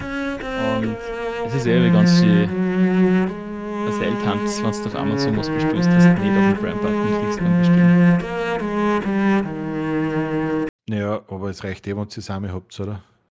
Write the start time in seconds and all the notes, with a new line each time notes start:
0.00 C#4
0.41 C4
0.84 A#3
1.65 F3
2.47 F#3
3.27 G#3
4.92 C#3
5.36 D#3
5.75 F3
6.17 G3
6.55 G#3
7.39 F3
8.20 A#3
8.60 G#3
9.04 G3
9.43 D#3